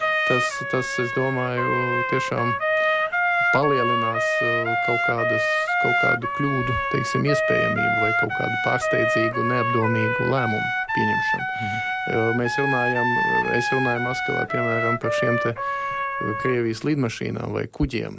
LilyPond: \new Staff \with { instrumentName = "trumpet" } { \time 4/4 \tempo 4 = 116 dis''4 cis''2 c''4~ | c''8 cis''8 dis''4 f''4 cis''4 | dis''4 f''4 dis''4 f''4 | cis''2 dis''4 f''4 |
fis''4 dis''4 cis''4 b'4 | fis''4 a''4 fis''2 | gis''4 a''4 gis''4 fis''4 | e''4 d''4 cis''2 | }